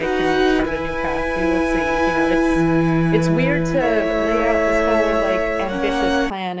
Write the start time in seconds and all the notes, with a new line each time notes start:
0.00 D#4 F#4 B4 F#5
0.62 E4 G#5
2.54 E3
3.79 A3 C#5 E5
5.67 A#3 C#4 F#5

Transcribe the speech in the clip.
I can chart a new path. We will see. You know, it's it's weird to lay out this whole like ambitious plan